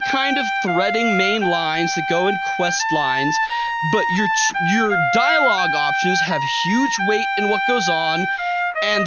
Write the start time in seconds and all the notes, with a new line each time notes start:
0.00 G5
0.67 F5
1.40 G5
2.79 A5
3.49 A#5
4.17 A5
4.53 G5
4.89 F5
5.57 G5
6.29 A#5
6.98 G5
8.38 F5
8.74 D#5